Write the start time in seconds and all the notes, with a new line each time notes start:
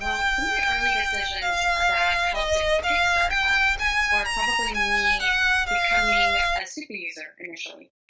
0.00 G5
1.41 F5
2.34 D#5
2.83 F5
3.30 G5
3.79 G#5
4.24 A#5
4.74 G#5
5.19 F#5
5.66 F5